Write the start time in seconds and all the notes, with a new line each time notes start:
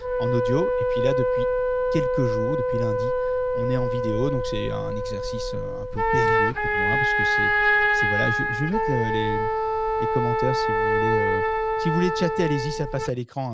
0.00 B4
5.96 A4
6.55 G#4
8.72 A4